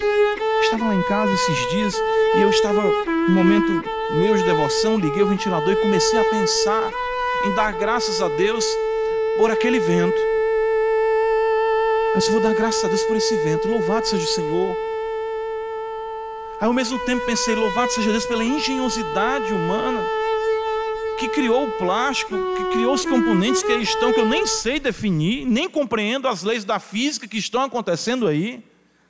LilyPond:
\new Staff \with { instrumentName = "violin" } { \time 4/4 \tempo 4 = 78 gis'8 a'8 b'4. a'4 gis'8 | e'4 a'4. gis'8 a'4~ | a'4 b'4 a'2~ | a'1~ |
a'1~ | a'2 b'2 | a'1~ | a'4 fis'4 e'8 fis'16 gis'16 a'4 | }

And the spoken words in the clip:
estava lá em casa esses dias e eu estava, no momento meu de devoção, liguei o ventilador e comecei a pensar em dar graças a Deus por aquele vento. Eu disse, vou dar graças a Deus por esse vento, louvado seja o Senhor Aí, ao mesmo tempo, pensei: louvado seja Deus pela engenhosidade humana, que criou o plástico, que criou os componentes que aí estão, que eu nem sei definir, nem compreendo as leis da física que estão acontecendo aí.